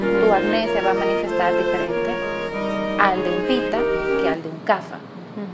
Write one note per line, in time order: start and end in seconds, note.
0.00 0.61 A#2
0.00 0.31 C#4
0.00 0.60 F4
0.00 0.32 A#4
0.31 0.62 D#4
0.31 0.63 C5
0.61 1.24 A#3
0.61 2.49 F4
0.61 1.24 A#4
0.61 0.94 C#5
0.94 1.25 D#5
1.24 1.86 A3
1.24 1.88 C5
1.24 1.89 C5
1.86 2.17 A#3
1.86 3.13 A#4
1.86 2.51 C#5
2.19 2.51 G#3
2.51 3.12 G3
2.51 4.08 D#4
2.51 3.12 D#5
3.12 3.74 G#3
3.12 3.73 G#4
3.12 3.43 C#5
3.43 3.74 C5
3.73 4.34 D#3
3.73 4.34 G4
3.73 4.34 A#4
4.08 4.34 C#4